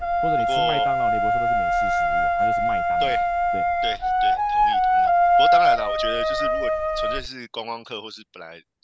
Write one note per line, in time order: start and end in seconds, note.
0.00 3.98 F5
3.99 4.35 F#5
4.36 4.72 G#5
4.72 5.06 F#5
5.06 5.76 F5
5.76 7.21 D#5